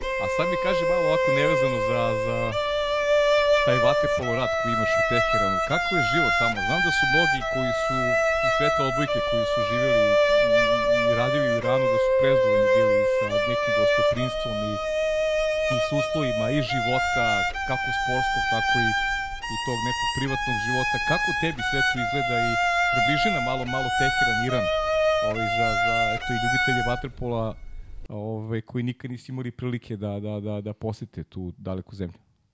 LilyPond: \new Staff \with { instrumentName = "violin" } { \time 4/4 \tempo 4 = 71 c''2. d''4~ | d''4 e''4.~ e''16 f''4 g''16~ | g''8. e''2 d''4~ d''16~ | d''4.~ d''16 c''2 d''16~ |
d''8. dis''2. f''16~ | f''8. g''2~ g''16 ais''4 | gis''4. fis''8 f''2 | fis''4 dis''4 f''4 fis''4 | }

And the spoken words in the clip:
A sad mi kaže malo ovako nevezano za, za taj vaterpolo rad koji imaš u Teheranu. Kako je život tamo? Znam da su mnogi koji su i sve te odbojke koji su živjeli i, i, i radili u Iranu da su prezdovoljni bili i sa nekim gostoprinstvom i, i s uslovima i života, kako sportskog, tako i, i tog nekog privatnog života. Kako tebi sve to izgleda i približi malo, malo Teheran, Iran? ovaj, za, za eto, i ljubitelje vaterpola ovaj, koji nikad nisi imali prilike da, da, da, da posete tu daleku zemlju.